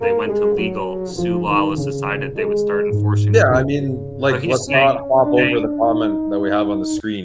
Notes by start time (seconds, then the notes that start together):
0.01 A#3
0.27 G#3
0.56 F#3
1.17 F3
1.46 D#3
1.76 C#3
2.36 G#3
2.90 G#2
3.50 C#3
4.66 C#4
5.23 D4
5.82 D#4